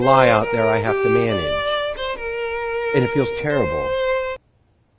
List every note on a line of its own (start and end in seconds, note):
0.00 0.41 C5
0.41 0.85 A#4
0.86 1.28 G4
1.28 1.94 D5
1.96 2.16 C5
2.16 3.47 A#4
3.50 4.36 C5